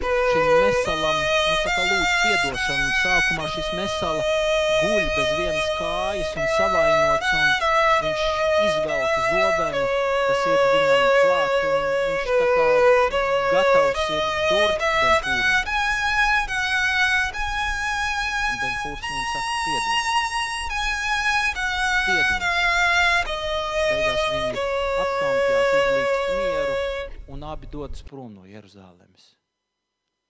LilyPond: \new Staff \with { instrumentName = "violin" } { \time 4/4 \tempo 4 = 71 b'4 dis''4 f''4 fis''4 | dis''2.~ dis''8 e''8~ | e''8 fis''8 e''8 dis''4 e''4 cis''8~ | cis''2~ cis''8 b'4 cis''8~ |
cis''8 dis''4 e''8 fis''8 gis''4 fis''8~ | fis''8 gis''2 ais''4.~ | ais''8 gis''4 fis''4 f''4 dis''8~ | dis''4 cis''2. | }